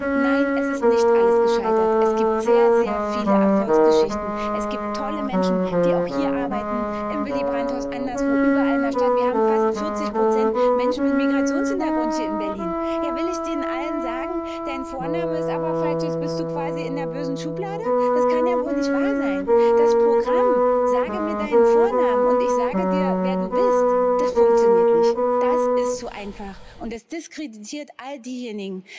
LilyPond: \new Staff \with { instrumentName = "bassoon" } { \time 4/4 \tempo 4 = 74 cis'4 ais4 a4 ais8 gis8 | g8 dis8 gis4. fis8 f8 cis8 | gis4 cis4 cis'4 b8 a8 | gis8 a8 b8 cis'4 dis'4 e'8~ |
e'2~ e'8 e4.~ | e2 b4 cis'4 | ais4 b4 gis8 ais8 b4 | fis4 b4 ais4 b4 | }